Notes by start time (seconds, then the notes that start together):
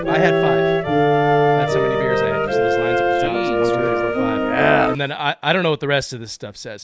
0.00 E3 G4 C#5 E5
0.82 D3 A4 D5 F5
1.65 G3 A#4 D#5
2.07 C5
2.29 A#4
2.47 A3 F4 C5 F5
3.31 A#3 A#4 D5
4.12 C4 D#4 D#5
4.55 A4